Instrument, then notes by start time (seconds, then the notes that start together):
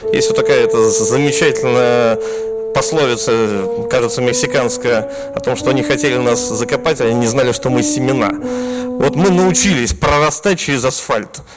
tuba
0.01 A3
3.49 A#3
4.17 B3
4.89 C#4
5.59 D4
6.26 B3
6.99 C#4
7.67 D4
8.41 B3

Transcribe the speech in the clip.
Есть вот такая это замечательная пословица, кажется, мексиканская, о том, что они хотели нас закопать, они не знали, что мы семена. Вот мы научились прорастать через асфальт.